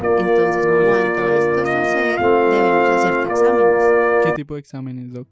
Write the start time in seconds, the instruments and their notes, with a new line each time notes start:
0.00 tuba A#3, trombone A#3, horn F4, trumpet D5
1.64 trumpet D#5
2.17 tuba A3, trombone C4, trumpet F5
3.28 tuba A#3, trombone A#3, trumpet D5